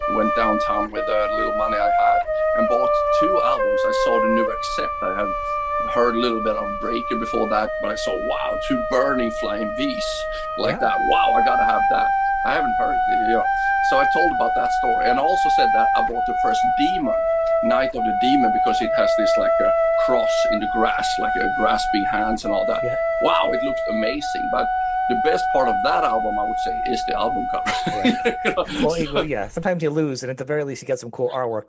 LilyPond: \new Staff \with { instrumentName = "flute" } { \time 4/4 \tempo 4 = 67 d''4 dis''4 f''8 dis''8 d''4 | c''4 d''2.~ | d''8 dis''2.~ dis''8 | g''2 fis''4 g''4 |
fis''4 g''4 fis''4 e''4 | fis''4 e''2 fis''4~ | fis''4 e''2 fis''4~ | fis''1 | }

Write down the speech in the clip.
went downtown with a little money I had and bought two albums. I saw the new Accept. I had heard a little bit of Breaker before that, but I saw wow, two burning flying V's like yeah. that. Wow, I got to have that. I haven't heard, you know. So I told about that story, and I also said that I bought the first Demon, Night of the Demon, because it has this like a cross in the grass, like a grasping hands and all that. Yeah. Wow, it looks amazing. But the best part of that album, I would say, is the album cover. Right. you know? well, well, yeah. Sometimes you lose, and at the very least, you get some cool artwork.